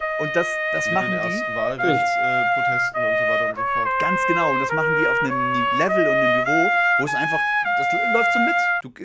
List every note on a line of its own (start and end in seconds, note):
0.00 1.76 D#5
1.77 2.93 F5
2.93 3.52 D#5
3.56 3.84 C#5
3.84 4.69 C5
4.69 5.28 A#4
5.28 5.87 C#5
5.88 6.45 D#5
6.45 7.03 F5
7.06 7.64 G#5
7.64 8.81 F5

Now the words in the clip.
Und das, das Mit machen den die. ersten Wahlrechtsprotesten äh, und so weiter und so fort. Ganz genau. Und das machen die auf einem Level und einem Niveau, wo es einfach, das läuft so mit. Du,